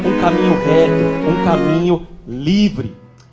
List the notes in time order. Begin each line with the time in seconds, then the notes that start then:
0.00 G#3 B3 D#4 B4
0.29 F#3 A#3
0.61 E3 G#3 C#4
1.20 F#3 A#3 A#4
1.50 F4 D#5